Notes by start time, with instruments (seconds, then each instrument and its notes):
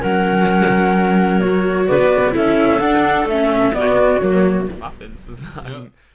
0.00 cello F#3, viola C#4, clarinet A#4, flute F#5
1.40 viola F#4, flute C#5
1.86 cello B3, clarinet B4, flute D5
2.31 cello C#4, viola E4, clarinet A4, flute E5
2.79 cello D4, viola D4, flute F#5
3.25 cello A3, viola C#4, flute E5
3.73 viola B3, cello B3, clarinet F#4, flute D5
4.19 cello F#3, viola A#3, flute C#5